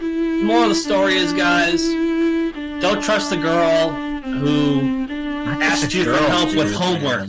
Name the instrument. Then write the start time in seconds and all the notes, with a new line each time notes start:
viola
0.00 E4
0.84 D4
1.67 E4
2.54 D4
4.22 C4
5.09 D4
5.91 D#4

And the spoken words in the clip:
more of the story is, guys, don't trust the girl who asked you for girl, help with homework, man.